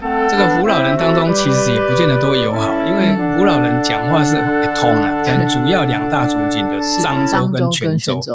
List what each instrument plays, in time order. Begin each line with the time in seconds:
0.00 bassoon A3, clarinet C4, oboe A4, flute F#5
0.32 bassoon B3, clarinet D4
0.62 bassoon C4, clarinet E4, oboe G4, flute E5
0.94 clarinet F#4, oboe A4
1.24 bassoon G3, clarinet G4, oboe B4, flute D5
1.87 bassoon B3
2.49 bassoon C#4, clarinet E4, oboe A4, flute E5
3.15 bassoon D4, clarinet D4, flute F#5
4.42 bassoon D3
6.13 bassoon D4
6.78 flute A5
7.11 bassoon C#4, clarinet E4